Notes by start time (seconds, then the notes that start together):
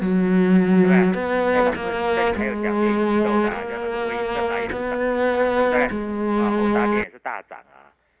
0.00 F#3
1.13 B3
1.75 A#3
2.35 G#3
3.52 A#3
4.71 B3
5.90 G#3